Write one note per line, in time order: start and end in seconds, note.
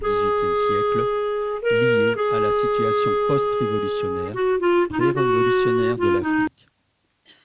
0.01 1.62 G#4
1.62 2.15 A#4
2.15 4.31 G#4
4.33 4.59 F#4
4.59 4.86 F4
4.90 4.99 D#4
4.99 5.12 F4
5.14 5.95 F#4
5.97 6.21 F4
6.21 6.47 D#4